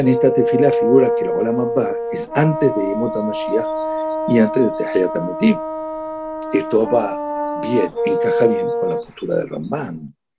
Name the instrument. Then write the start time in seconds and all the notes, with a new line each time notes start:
trombone
0.00 A#3
2.26 D#4
6.83 D4
7.91 A#3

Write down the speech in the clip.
en esta tefila figura que la Olam Abba es antes de Yemot Mashiach y antes de Metim. Esto va bien, encaja bien con la postura de Rambam.